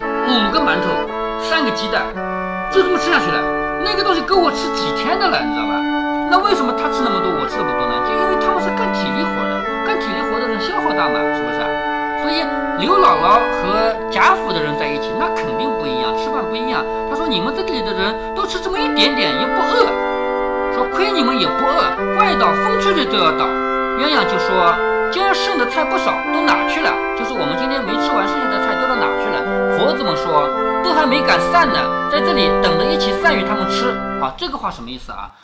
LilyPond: <<
  \new Staff \with { instrumentName = "oboe" } { \time 4/4 \tempo 4 = 56 a'8 b'8 cis''4 d''2 | e''4 fis''4 e''4 d''4 | e''2 fis''2 | gis''4 a''2.~ |
a''4. f''2 e''8~ | e''8 d''4 e''4 f''4 g''8~ | g''2 f''2 | e''4 d''2 e''4 | }
  \new Staff \with { instrumentName = "trumpet" } { \time 4/4 e'4 a'2.~ | a'2~ a'8 g'8 fis'4 | b'4 a'2. | b'4 cis''2.~ |
cis''4. a'4 g'4. | a'8 b'4 c''2 d''8 | c''4. b'8 a'4 g'4~ | g'8 a'4. g'2 | }
  \new Staff \with { instrumentName = "trombone" } { \time 4/4 cis'8 d'8 e'4 fis'2 | cis'4 d'4 cis'4 d'4~ | d'4 cis'4 d'2~ | d'4 e'2.~ |
e'4. d'2 e'8 | f'8 g'2 a'4 g'8 | e'8 f'8 g'8 e'8 f'8 e'8 d'8 b8 | c'2 b4 g4 | }
  \new Staff \with { instrumentName = "bassoon" } { \time 4/4 a2 fis8 d4. | a4 d'4 a4 b8 a8 | g4 a4 d4 d'8 cis'8 | b4 a2.~ |
a4. d'8 c'8 b4 c'8~ | c'8 g4 c'4 b8 a8 b8 | c'8 d'8 e'8 c'8 d'8 c'8 b8 g8 | c'8 a8 f4 g4 c4 | }
>>